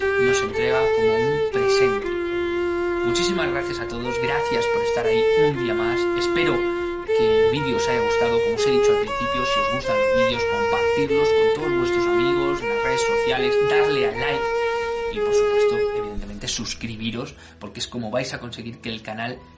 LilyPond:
\new Staff \with { instrumentName = "violin" } { \time 4/4 \tempo 4 = 119 g'4 a'2 g'4 | f'1 | ais'2 a'4 f'4~ | f'2 a'4 ais'4~ |
ais'4 gis'4 cis''4. c''8~ | c''8 ais'4. a'4 f'4~ | f'4 ais'4. gis'4. | ais'2 gis'2 | }